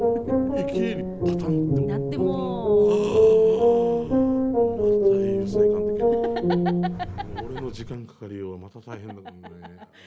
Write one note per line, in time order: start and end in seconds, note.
0.00 0.24 A#3
0.28 0.49 C4
0.49 0.73 C#4
0.73 1.20 F#3
1.21 1.42 F3
1.42 1.66 D#3
1.69 2.17 C#3
2.17 2.63 F#3
2.63 3.11 G#3
3.13 3.58 A3
3.58 4.05 A#3
4.10 4.53 C4
4.53 4.77 A#3
4.77 5.00 G#3
5.00 5.48 G3
5.53 5.99 G#3
5.99 6.41 A#3
6.41 6.89 F3